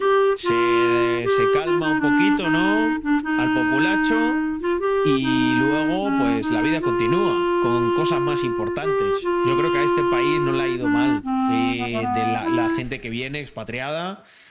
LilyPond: \new Staff \with { instrumentName = "clarinet" } { \time 4/4 \tempo 4 = 150 g'4 f'2 g'4 | f'8 dis'8 d'4 dis'4. d'8 | dis'2.~ dis'8 f'8 | g'4 dis'2 cis'4 |
dis'4 f'2.~ | f'2 g'4 f'4~ | f'2. d'4 | c'4. b16 a16 b4 e'4 | }